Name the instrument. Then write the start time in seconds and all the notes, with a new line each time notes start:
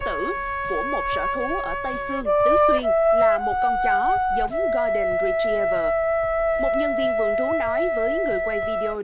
flute
0.00 C#5
2.24 D5
2.82 E5
3.37 F#5
4.50 E5